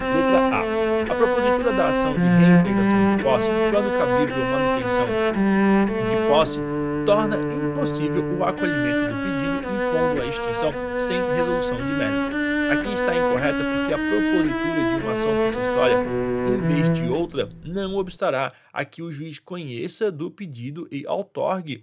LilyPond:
\new Staff \with { instrumentName = "cello" } { \time 4/4 \tempo 4 = 112 c'4 a4 b4 c'4 | f4 g4 a4 b4 | c'4 b8 a8 g4 a4 | d1 |
d'4 cis'4 b4 ais4 | b2 cis'4 d'4 | b4 cis'4 dis'4 e'4 | a4 b4 b,4 e4 | }